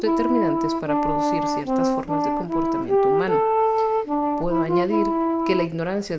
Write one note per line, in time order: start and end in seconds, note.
0.00 0.81 E4
0.82 1.63 D4
1.63 2.03 C4
2.04 2.45 D4
2.45 2.85 E4
2.85 3.24 G4
3.24 4.04 A4
4.04 4.44 D4
4.45 4.65 E4
4.65 4.85 F4
4.85 5.66 E4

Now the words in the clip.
determinantes para producir ciertas formas de comportamiento humano. Puedo añadir que la ignorancia